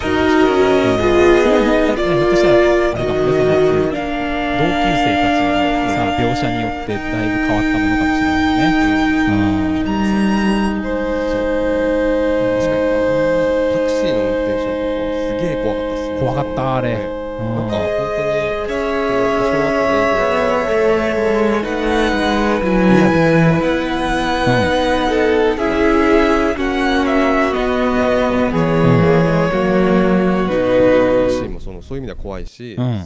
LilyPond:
<<
  \new Staff \with { instrumentName = "violin" } { \time 4/4 \tempo 4 = 61 dis''2 d''4 dis''4 | f''2. g''4~ | g''2 ais''4 gis''4~ | gis''1~ |
gis''2 dis''4 e''4~ | e''2 fis''4 gis''4 | fis''2 e''4 fis''8 e''8 | dis''4 cis''2 b'4 | }
  \new Staff \with { instrumentName = "violin" } { \time 4/4 ais'4 gis'4 ais'2~ | ais'1~ | ais'2. c''4~ | c''1~ |
c''2. cis''4~ | cis''2 b'2~ | b'4. a'8 gis'4 fis'4~ | fis'4 gis'4 fis'2 | }
  \new Staff \with { instrumentName = "viola" } { \time 4/4 fis'4 f'8 dis'8 f'4 fis'4 | d'2. dis'4~ | dis'1~ | dis'1~ |
dis'2 gis'2~ | gis'4 a'4 dis'4 e'4~ | e'4 dis'4 e'4 cis'4 | b4. ais16 gis16 ais4 dis'4 | }
  \new Staff \with { instrumentName = "cello" } { \time 4/4 dis'8 cis'8 b4 ais4 dis4 | ais2. dis'4~ | dis'2 g4 gis4~ | gis1~ |
gis2. cis'4~ | cis'8 b8 a8 gis8 a8 gis8 fis8 e8 | b2 cis'4 ais4 | b4 e4 fis4 b,4 | }
>>